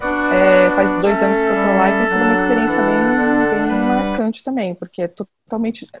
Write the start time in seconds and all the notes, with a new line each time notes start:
0.00 B3 D4 F#4 D5
1.03 A3 C#4 A4 E5
1.54 G3
2.09 F#3 D4 F#5
2.65 E3
3.15 D3
3.68 G3 B4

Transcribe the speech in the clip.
é, faz dois anos que eu tô lá e tem sido uma experiência bem, bem marcante também, porque é totalmente,